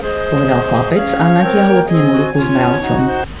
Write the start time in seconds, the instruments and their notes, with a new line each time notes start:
0.00 bassoon G#3, clarinet G#4 C5, flute D#5
0.95 bassoon C#4, clarinet C#5, flute F5
1.41 bassoon C4, clarinet A#4, flute G5
1.66 bassoon A#3
1.85 clarinet G#4 D#5, flute G#5
1.91 bassoon C4
2.10 clarinet F#4
2.32 bassoon C#4, clarinet F4 C#5
2.80 bassoon D#4, clarinet F#4, flute F#5
3.05 clarinet C5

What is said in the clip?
Povedal chlapec a natiahol k nemu ruku s mravcom.